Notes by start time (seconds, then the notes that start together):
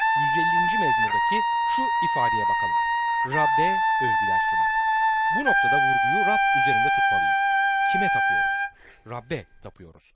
0.00 A5
1.10 A#5
3.30 A5
5.44 G5